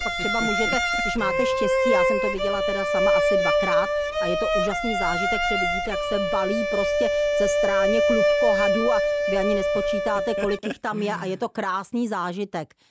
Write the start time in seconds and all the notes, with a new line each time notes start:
0.00 F5
1.18 C5
2.37 D5
4.12 D#5
4.70 F5
5.90 D5